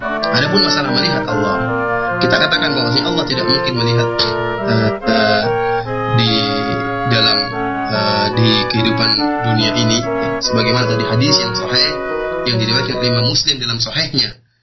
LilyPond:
<<
  \new Staff \with { instrumentName = "flute" } { \time 4/4 \tempo 4 = 144 d''2 ais'4 c''4 | d''4 c''4 ais'2 | c''4 d''2 e''4 | f''4 g''4 gis''4 f''4~ |
f''2 fis''4 a''4 | gis''2 fis''4 e''4~ | e''4 dis''4 cis''2 | dis''2 cis''4 dis''4 | }
  \new Staff \with { instrumentName = "oboe" } { \time 4/4 fis'8 g'8 a'4 g'4 f'4~ | f'1 | a'4 ais'2. | c''4 cis''4 dis''4 cis''4~ |
cis''1 | d''4 cis''4 a'4 b'4 | cis''4 b'2 ais'4 | b'2~ b'8 ais'8 b'4 | }
  \new Staff \with { instrumentName = "clarinet" } { \time 4/4 a4 d'4. dis'8 d'8 c'8~ | c'8 ais4 a8 d'2 | f'2. g'4 | gis'4 ais'4 gis'2~ |
gis'2 cis'4 fis'4~ | fis'4 e'4 d'2 | cis'4 fis'4 gis'4 fis'4~ | fis'1 | }
  \new Staff \with { instrumentName = "bassoon" } { \time 4/4 d8 e8 fis4 g4 a4 | ais4 f4 ais,2 | f4 ais4 a4 g4 | c'4 ais4 c'4 cis'4~ |
cis'2 a8 gis8 fis4 | b4 cis'4 d'4 gis4 | ais4 b4 e4 fis4 | b,8 cis8 dis8 e8 fis4 b4 | }
>>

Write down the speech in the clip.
Adapun masalah melihat Allah, kita katakan bahwasanya Allah tidak mungkin melihat uh, uh, di dalam uh, di kehidupan dunia ini, ya, sebagaimana tadi hadis yang sahih yang diriwayatkan oleh Imam Muslim dalam sahihnya.